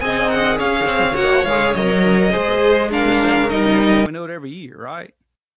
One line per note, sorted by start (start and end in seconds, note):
0.00 0.58 C4
0.00 1.14 G#4
0.00 0.57 D#5
0.00 0.29 G#5
0.29 0.58 F#5
0.57 0.85 C#4
0.57 2.31 C#5
0.57 1.15 F5
0.85 1.14 C4
1.14 1.44 A#3
1.14 1.43 F#4
1.14 1.44 F#5
1.44 1.74 G#3
1.44 1.77 G#4
1.44 1.74 F5
1.74 2.33 F#3
1.74 2.31 A#4
1.74 2.91 D#5
2.31 3.50 G#3
2.31 2.89 G#4
2.31 2.89 C5
2.90 3.48 D4
2.90 4.06 A#4
2.90 3.49 F5
3.49 4.06 G3
3.49 4.06 D#4
3.49 4.06 D#5